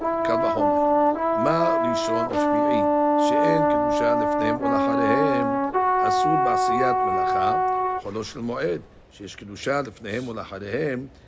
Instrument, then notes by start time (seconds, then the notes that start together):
trombone
0.00 E4
0.57 D4
1.14 E4
2.30 D4
4.59 C#4
5.73 F#4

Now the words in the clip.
kal Ma rishon ushvi'i she'en קדושה lefnem או asur אסור בעשיית מלאכה, חולו של מועד, שיש קדושה לפניהם או לאחריהם,